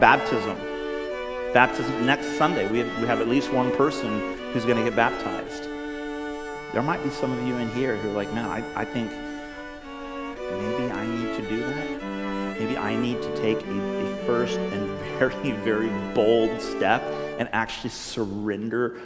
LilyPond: <<
  \new Staff \with { instrumentName = "violin" } { \time 4/4 \tempo 4 = 110 e''4 d''2 e''4 | fis''4 e''4 b'4 cis''4 | d''4 e''4 fis''2~ | fis''1~ |
fis''2. d''4 | e''4 fis''4 e''2 | d''1~ | d''4 e''2 d''4 | }
  \new Staff \with { instrumentName = "violin" } { \time 4/4 cis''4 a'4 b'4 a'4~ | a'4. g'8 fis'2~ | fis'8 b'8 a'2.~ | a'1~ |
a'4. b'8 cis''4 b'4~ | b'8 a'4. b'4 a'8 g'8 | fis'4 g'4 a'4 g'8 fis'8 | b'2 a'8 g'8 fis'4 | }
  \new Staff \with { instrumentName = "viola" } { \time 4/4 a'4 fis'2 e'4 | d'4 cis'4 d'4 cis'4 | b8 g'8 fis'8 e'8 d'2~ | d'1~ |
d'2 cis'4 fis'4 | e'4 d'8 cis'8 d'4 cis'4 | a4 b4 a4 d'4~ | d'2 cis'4 a4 | }
  \new Staff \with { instrumentName = "cello" } { \time 4/4 a4 d'4 b4 cis'4 | d'4 a4 b4 ais4 | b4 cis'4 d'2 | d1 |
d'2 ais4 b4 | cis'4 d'4 g4 a4 | d4 g4 fis4 d4 | g2 a4 d4 | }
>>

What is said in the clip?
baptism. Baptism next Sunday, we have, we have at least one person who's going to get baptized. There might be some of you in here who are like, man, I, I think maybe I need to do that. Maybe I need to take a, a first and very, very bold step and actually surrender